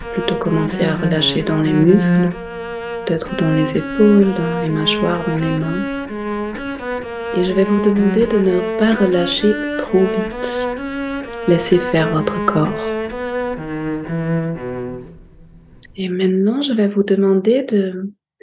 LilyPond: \new Staff \with { instrumentName = "cello" } { \time 4/4 \tempo 4 = 128 ais4 gis8 fis8 f8 cis8 gis8 fis8 | f4 ais2 c'4 | cis'4 ais4 gis4 ais8 c'8 | cis'4 gis4 cis'8 b8 ais4 |
gis4 fis8 gis8 a4 b8 cis'8 | d'4 a4 b4 cis'4 | ais4 b8 a8 gis4 a4 | b4 dis4 e4 b,4 | }